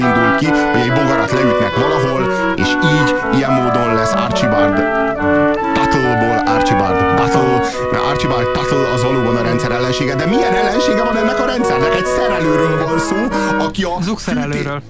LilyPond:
<<
  \new Staff \with { instrumentName = "flute" } { \time 4/4 \tempo 4 = 140 e''4 fis''4 e''4 d''4 | cis''2 b'2 | e''8 d''8 cis''4 d''4 e''4 | d''4 a''4 fis''4 g''4 |
fis''2 dis''2~ | dis''2.~ dis''8 e''8 | fis''4 dis''4 e''4 fis''8 e''8 | dis''4 cis''2. | }
  \new Staff \with { instrumentName = "oboe" } { \time 4/4 g'4 b'4. ais'8 b'4~ | b'4 ais'4 fis'2 | e'2 a'16 fis'8. g'4 | fis'4 a'2 b'8 cis''8 |
d''4 cis''4 b'2~ | b'1 | cis''4 b'2 cis''4~ | cis''8 b'4. ais'8 gis'8 ais'4 | }
  \new Staff \with { instrumentName = "clarinet" } { \time 4/4 b8 cis'8 d'4 e'4 fis'4 | g'4 fis'8 e'8 d'4. cis'8 | b4 a4. d'4 cis'8 | d'4 e'4 d'2 |
cis'2 fis'2~ | fis'1~ | fis'2 gis'4 fis'4~ | fis'4 gis'4 e'4 dis'4 | }
  \new Staff \with { instrumentName = "bassoon" } { \time 4/4 e4 d4 cis4 b,4 | e4 fis4 b,4 b8 a8 | gis4 a8 g8 fis8 e16 d16 a4 | d4 cis'4 d'4 b4 |
ais2 b2~ | b1 | ais4 b4 gis4 ais4 | b4 e4 gis4 g4 | }
>>